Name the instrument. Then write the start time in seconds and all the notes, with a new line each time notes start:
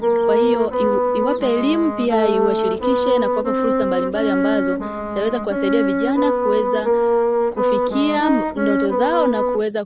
bassoon
0.00 A#3
0.70 B3
1.39 G#3
2.08 A3
2.80 B3
3.43 C4
4.13 C#4
4.79 G#3
5.49 C#4
6.14 B3
6.83 A#3
7.55 B3
7.89 G#3
8.19 D#4
8.55 C#4
8.89 B3